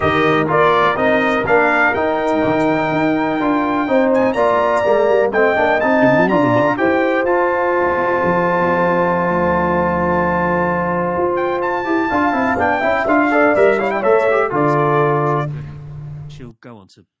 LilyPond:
<<
  \new Staff \with { instrumentName = "trumpet" } { \time 4/4 \tempo 4 = 124 dis''4 d''4 dis''4 f''4 | g''1~ | g''8 gis''8 ais''2 g''4 | a''4 ais''4 g''4 a''4~ |
a''1~ | a''2.~ a''8 g''8 | a''2 g''4 f''4 | e''8 f''16 g''16 e''4 d''2 | }
  \new Staff \with { instrumentName = "horn" } { \time 4/4 ais'1~ | ais'1 | c''4 d''2 dis''4~ | dis''4 d''4 c''2~ |
c''1~ | c''1~ | c''4 f''4. e''4 d''8~ | d''8 cis''16 d''16 cis''4 a'2 | }
  \new Staff \with { instrumentName = "trombone" } { \time 4/4 g'4 f'4 dis'4 d'4 | dis'2. f'4 | dis'4 f'4 ais4 c'8 d'8 | dis'4 f'4 g'4 f'4~ |
f'1~ | f'1~ | f'8 g'8 f'8 e'8 d'8 e'8 f'8 a'8 | ais'8 e'8 a'8 g'8 f'2 | }
  \new Staff \with { instrumentName = "tuba" } { \time 4/4 dis4 ais4 c'4 ais4 | dis'4 dis4 dis'4 d'4 | c'4 ais4 gis8 g8 a8 ais8 | c'4 d'4 e'4 f'4~ |
f'4 f2.~ | f2. f'4~ | f'8 e'8 d'8 c'8 b8 cis'8 d'4 | g4 a4 d2 | }
>>